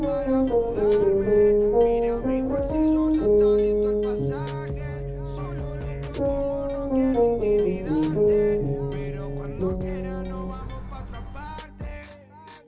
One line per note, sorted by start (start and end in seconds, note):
0.00 0.25 C#4
0.25 0.49 C4
0.50 0.74 A#3
0.75 1.00 G#3
1.00 1.25 G3
1.25 1.72 G#3
1.72 2.21 A#3
2.23 2.48 C4
2.49 2.69 C#4
2.69 3.19 D#4
3.21 4.18 G#3
4.18 6.15 C#3
6.17 6.90 C#4
6.90 7.14 C4
7.14 7.39 A#3
7.39 7.64 G#3
7.64 7.86 F#3
7.86 8.11 D#3
8.14 8.60 G#3
8.60 9.59 C#3
9.59 10.57 F#3